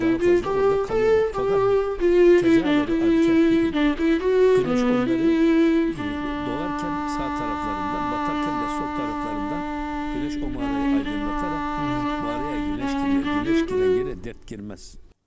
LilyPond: \new Staff \with { instrumentName = "viola" } { \time 4/4 \tempo 4 = 136 e'8 f'8 g'4 a'4 g'4~ | g'8 f'4 e'8 d'8 e'4.~ | e'8 d'8 e'8 fis'4 b4 e'8~ | e'4. d'2~ d'8~ |
d'1~ | d'1 | cis'4 d'2.~ | d'4 cis'4 d'8 e'8 fis'4 | }